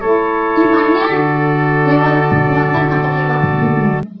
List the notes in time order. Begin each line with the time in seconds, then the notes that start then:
0.00 A3 E4 A4 C#5
1.06 D3 F#4 D5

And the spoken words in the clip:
imannya lewat perbuatan atau lewat hidupnya.